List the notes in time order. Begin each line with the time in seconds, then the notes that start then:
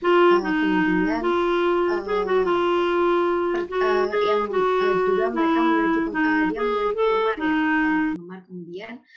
0.02 F4
0.41 D#4
1.20 F4
2.05 G#4
2.25 F#4
2.45 F4
3.68 F#4
4.08 G#4
4.50 F#4
5.32 E4
6.11 D#4
6.55 G#4
6.94 A4
7.37 D#4